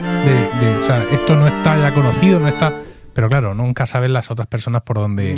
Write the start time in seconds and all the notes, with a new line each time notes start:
0.00 F3 D4 A4 F5
0.24 G3
0.47 A3 C#4 E5
0.72 G4
0.94 A#3 D4 F4 D5
1.18 A3
1.44 G3 A#4 E5
1.88 A3 A4
2.11 C#4
2.36 D3 A3 F#5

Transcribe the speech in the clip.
de, de- O sea, esto no está ya conocido, no está. Pero claro, nunca saben las otras personas por dónde.